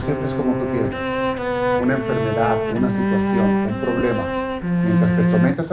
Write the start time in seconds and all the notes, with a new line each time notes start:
0.01 C3
0.92 C4
1.37 B3
1.83 A3
2.77 G3
3.69 C4
4.62 F3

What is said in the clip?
siempre es como tú piensas. Una enfermedad, una situación, un problema, mientras te sometas